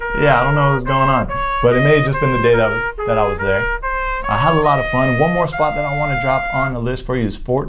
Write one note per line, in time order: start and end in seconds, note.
0.00 0.84 A#4
0.85 1.27 C5
1.28 1.70 C#5
1.70 2.12 D#5
2.12 2.53 C5
2.53 2.95 A#4
2.98 3.38 G#4
3.38 3.80 A#4
3.82 4.22 C5
4.22 4.63 C#5
4.63 5.48 D#5
5.52 6.73 F5